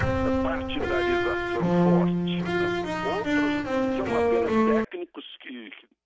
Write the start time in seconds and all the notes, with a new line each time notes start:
0.00 C4
0.83 F4
1.60 F3
2.45 F4
2.84 D#4
3.24 D4
3.65 C4
4.07 A#3
4.48 A3